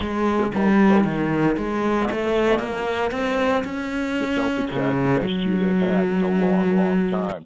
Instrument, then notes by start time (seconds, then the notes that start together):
cello
0.00 G#3
0.54 G3
1.04 D#3
1.57 G#3
2.11 A3
2.59 A#3
3.11 C4
3.64 C#4
4.70 C#3
5.20 F#3